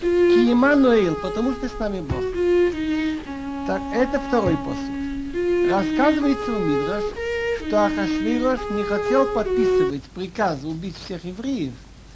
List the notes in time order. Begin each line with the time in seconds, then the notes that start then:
0.02 F4
0.46 G#4
2.09 F#4
2.34 F4
2.73 D#4
3.26 C#4
5.33 F4
5.77 D#4
6.20 G#4
7.16 A#4
7.60 D#4
8.56 G#4
9.45 F#4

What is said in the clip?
Ки потому что с нами Бог. Так, это второй посуд. Рассказывается у Мидраш, что Ахашвирош не хотел подписывать приказ убить всех евреев.